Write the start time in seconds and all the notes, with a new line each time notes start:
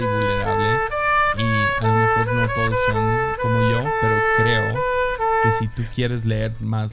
0.00 B4
0.45 A4
0.90 D5
1.36 C#5
1.83 A4
2.26 B4
2.47 C#5
2.70 B4
2.93 A4
3.38 B4
3.83 A4
4.73 B4
5.18 A4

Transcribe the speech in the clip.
y vulnerable, y a lo mejor no todos son como yo, pero creo que si tú quieres leer más